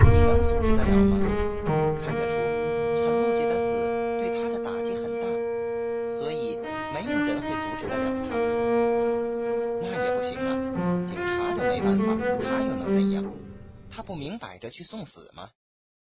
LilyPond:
\new Staff \with { instrumentName = "double bass" } { \time 4/4 \tempo 4 = 145 ais4. a8 g4 gis4 | dis4 ais2.~ | ais1~ | ais1 |
dis'4 d'4 dis'4 c'4 | ais1 | b4 c'4 f4 f'4 | b8 g8 a8 b8 c'4 g4 | }